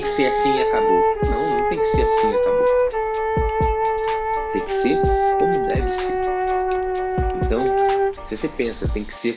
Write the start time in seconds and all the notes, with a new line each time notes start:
0.00 G#4
0.56 A4
1.15 G#4
1.76 A4
2.31 B4
2.92 A4
4.67 G4
5.77 F#4
7.56 G4